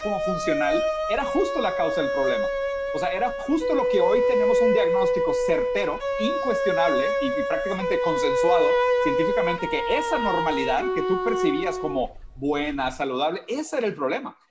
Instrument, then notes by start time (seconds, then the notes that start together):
violin
0.00 D#5
1.20 C#5
3.59 B4
5.99 C#5
7.79 B4
9.58 A#4
10.81 F#4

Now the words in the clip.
como funcional era justo la causa del problema. O sea, era justo lo que hoy tenemos un diagnóstico certero, incuestionable y, y, prácticamente consensuado científicamente que esa normalidad que tú percibías como buena, saludable, ese era el problema.